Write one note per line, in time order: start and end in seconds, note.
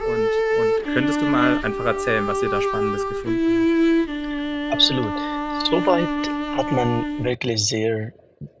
0.00 0.81 A4
0.85 1.63 D4
1.63 3.25 G4
3.26 4.07 E4
4.07 7.31 D4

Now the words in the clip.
Und, und könntest du mal einfach erzählen, was ihr da Spannendes gefunden habt? Absolut. Soweit hat man wirklich sehr,